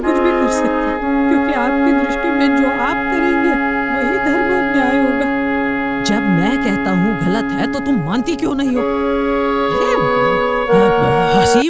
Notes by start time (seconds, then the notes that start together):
0.00 C4 F4 G#4 D#5
0.49 D#4
0.98 C#4 F5
2.91 C#3
8.73 C#4 G#4 C#5
9.70 B3
10.66 A#3 A#4 F#5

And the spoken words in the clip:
कुछ भी कर सकते, क्योंकि आपकी दृष्टि में जो आप करेंगे, वही धर्म और न्याय होगा। जब मैं कहता हूँ गलत है तो तुम मानती क्यों नहीं हो? अरे हँसी